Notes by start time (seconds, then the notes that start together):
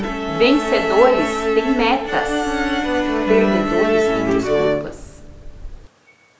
0.00 A3 C#4 A4 E5
2.05 D4 F#5
2.44 C#4
2.83 B3 B4
3.07 A3
3.26 G3 E5
3.65 A3 A4
4.04 A2 C#4
4.26 G4
4.42 D3 A3 F#4 D5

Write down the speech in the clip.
Vencedores têm metas, perdedores têm desculpas.